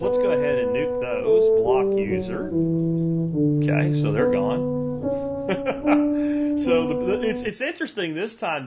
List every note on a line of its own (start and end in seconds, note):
0.00 1.24 B3
1.24 1.65 A3
1.65 2.06 G3
2.09 2.50 F#3
2.50 3.32 E3
3.32 4.16 D3
4.17 5.01 B3
5.02 5.82 C#4
5.82 6.64 D4
6.64 7.48 B3